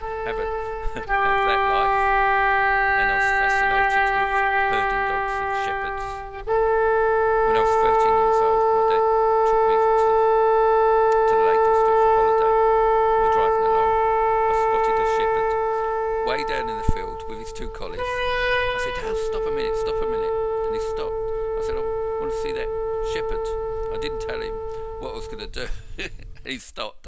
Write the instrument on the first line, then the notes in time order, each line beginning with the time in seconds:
oboe
0.00 A4
1.07 G4
6.46 A4
17.97 B4
19.02 A4